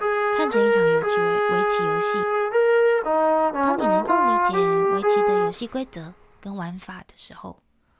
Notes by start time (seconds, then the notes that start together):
0.00 G#4
0.51 A#4
1.02 G#4
2.52 A#4
3.04 D#4
3.53 C#4
3.79 D#4
4.07 F4
4.53 G4
5.02 G#4